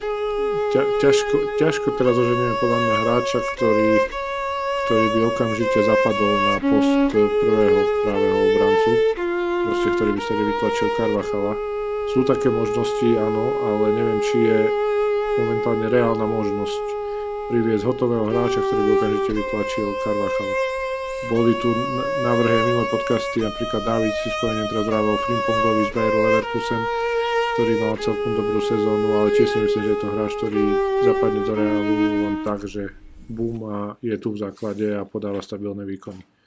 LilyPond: \new Staff \with { instrumentName = "violin" } { \time 4/4 \tempo 4 = 59 gis'2 cis''4. c''8 | cis''4. c''8 cis''8 cis'8 gis'4 | a'4 f'4 ais'4 gis'4~ | gis'1~ |
gis'2 g'4 c''4~ | c''4 cis''2 dis''4~ | dis''8 cis''4 c''8 ais'4. gis'8~ | gis'2 g'4 dis'4 | }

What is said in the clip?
ťa, ťažko, ťažko teraz oženieme podľa mňa hráča, ktorý, ktorý by okamžite zapadol na post prvého právého obrancu, proste ktorý by sa vytlačil Karvachala. Sú také možnosti, áno, ale neviem, či je momentálne reálna možnosť priviesť hotového hráča, ktorý by okamžite vytlačil Karvachala. Boli tu návrhy aj minulé podcasty, napríklad David si spomeniem teraz vravel Frimpongovi z Bayeru Leverkusen, ktorý mal celkom dobrú sezónu, ale tiež si myslím, že je to hráč, ktorý zapadne do Realu len tak, že bum a je tu v základe a podáva stabilné výkony.